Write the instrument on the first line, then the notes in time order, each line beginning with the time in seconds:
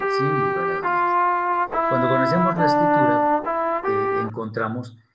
trombone
0.00 G4
0.83 F4
1.73 E4
2.56 D4
3.45 E4
3.83 G4